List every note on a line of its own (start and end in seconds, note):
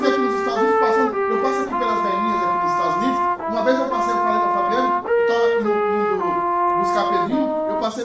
0.00 0.55 G4
0.55 1.11 A4
1.12 1.68 G4
1.71 3.38 F4
3.38 3.90 E4
3.90 5.02 F4
5.07 5.63 A#4
5.64 6.19 G#4
6.19 7.30 F4
7.30 7.85 D#4